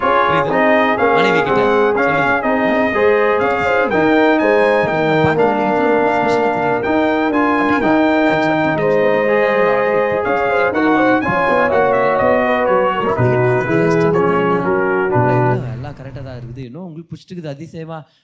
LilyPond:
<<
  \new Staff \with { instrumentName = "trumpet" } { \time 4/4 \tempo 4 = 123 cis''4 dis''4 f''4 fis''4 | f''4 dis''2 f''4 | g''4 gis''4 g''4 f''4~ | f''2 g''4 gis''4 |
g''2 dis''2~ | dis''4 f''4 fis''4 gis''4 | fis''8 e''8 dis''4 cis''4 b'4~ | b'4 cis''4 ais'4 b'4 | }
  \new Staff \with { instrumentName = "horn" } { \time 4/4 gis'1~ | gis'2 c''4 cis''8 c''8 | ais'4 c''4 ais'2~ | ais'1~ |
ais'2 c''2~ | c''4 cis''8 c''8 ais'8 c''8 cis''4~ | cis''4. b'4 ais'8 fis'4 | gis'2 fis'2 | }
  \new Staff \with { instrumentName = "trombone" } { \time 4/4 f'4 dis'4 cis'4 c'4 | cis'4 dis'4 gis'2 | dis'2. d'4~ | d'2 dis'4 f'4 |
dis'2. gis'4~ | gis'2 fis'4 f'4 | fis'2~ fis'8. e'16 dis'4 | e'4 cis'2 d'4 | }
  \new Staff \with { instrumentName = "tuba" } { \time 4/4 cis'4 c'4 ais4 gis4 | cis'4 c'4 gis4 cis'4 | dis'4 gis4 dis4 ais4~ | ais2 dis'4 d'4 |
dis'4 dis4 gis2~ | gis4 cis'4 dis'4 cis'8 b8 | ais4 b4 fis4 b,4 | e4 f4 fis4 b,4 | }
>>